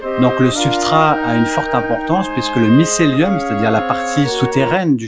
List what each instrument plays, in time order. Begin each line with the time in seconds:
0.00 bassoon C4, clarinet G4, oboe C5, flute D#5
0.51 bassoon D4, clarinet F4, oboe A#4, flute F5
1.06 clarinet D#4, bassoon D#4, flute G5
1.60 bassoon D#3
2.11 bassoon G#3, oboe C5, flute G#5
2.66 clarinet G#4, flute D#5
3.18 bassoon C#4, oboe C#5, flute F5
3.74 bassoon C4
4.23 bassoon A#3, clarinet F#4, flute F#5
4.52 clarinet F4, flute A#5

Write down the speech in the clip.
Donc le substrat a une forte importance puisque le mycélium, c'est-à-dire la partie souterraine du